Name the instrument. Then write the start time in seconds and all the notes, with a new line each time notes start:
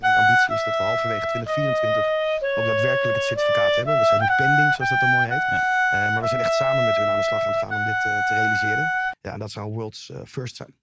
clarinet
0.02 F#5
0.48 E5
1.45 D#5
2.41 C#5
3.36 D5
3.85 E5
4.20 G5
4.28 F#5
4.79 G5
5.29 F#5
6.21 E5
7.69 F#5